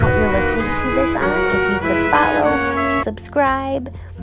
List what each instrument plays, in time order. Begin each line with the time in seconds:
0.00 double bass B3, viola D#4, trumpet F#4 B4
0.29 double bass A#3
0.58 double bass G#3, trumpet G#4
0.90 viola E4
1.19 double bass F#3, viola F#4, trumpet A#4 F#5
1.81 double bass G#3, viola E4, trumpet B4 E5
2.13 viola D#4, trumpet G#5
2.43 double bass A#3, viola C#4, trumpet C#5 F#5
2.75 trumpet E5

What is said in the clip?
what you're listening to this on, if you could follow, subscribe,